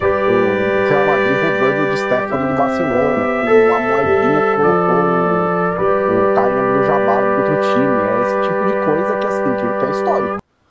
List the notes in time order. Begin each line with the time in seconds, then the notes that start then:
0.00 G3 G4 B4 D5
2.30 C4 C5 E5
2.90 B3
3.46 A3 A4
4.04 G3
4.62 F3 D5
5.76 G3 G4 B4